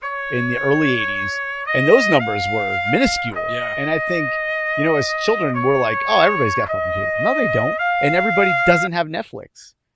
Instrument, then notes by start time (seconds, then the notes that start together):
trumpet
0.02 C#5
1.66 D#5
2.19 F5
3.35 D#5
5.54 C#5
6.68 D#5
7.78 F5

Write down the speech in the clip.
in the early 80s, and those numbers were minuscule. Yeah. And I think, you know, as children, we're like, oh, everybody's got fucking cable. No, they don't. And everybody doesn't have Netflix.